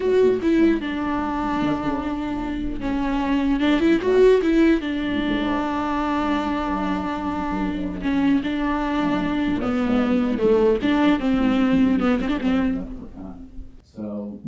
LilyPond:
\new Staff \with { instrumentName = "viola" } { \time 4/4 \tempo 4 = 150 fis'4 e'4 d'2~ | d'2. cis'4~ | cis'4 d'8 e'8 fis'4 e'4 | d'1~ |
d'1 | cis'4 d'2. | b2 a4 d'4 | c'2 b8 c'16 d'16 c'4 | }